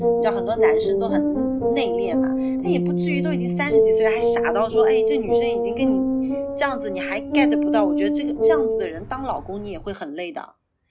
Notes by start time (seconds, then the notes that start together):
0.00 A#3
0.56 A3
0.83 G3
1.08 D4
1.34 C4
1.60 A#3
2.11 C4
2.63 F3
3.69 A3
4.19 A#3
4.72 A3
5.27 A#3
5.79 C4
6.28 C#4
7.30 D4
8.38 A3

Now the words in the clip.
你知道很多男生都很内敛嘛，他也不至于都已经三十几岁还傻到说，哎，这女生已经跟你 这样子，你还 get 不到。我觉得这个这样子的人当老公你也会很累的，